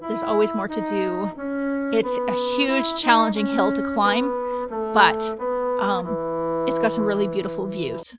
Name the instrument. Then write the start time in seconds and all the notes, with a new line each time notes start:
bassoon
0.00 E4
0.68 D#4
1.36 C#4
2.02 B3
2.67 E4
3.02 D#4
3.34 C#4
4.01 B3
4.69 A3
5.38 B3
6.03 E3